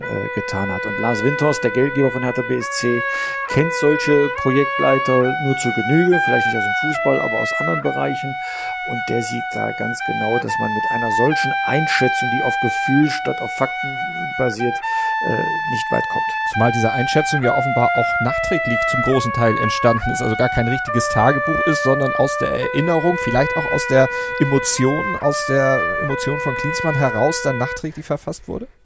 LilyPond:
\new Staff \with { instrumentName = "trumpet" } { \time 4/4 \tempo 4 = 69 b'2. cis''4 | b'4 cis''4 fis''4 g''8 fis''8 | e''4 fis''2~ fis''8 g''8 | a''4 g''2 fis''4~ |
fis''8. g''16 a''2 g''4 | f''4 e''4 cis''4 fis''4 | d''2 b'2~ | b'8 c''8 d''4 b'2 | }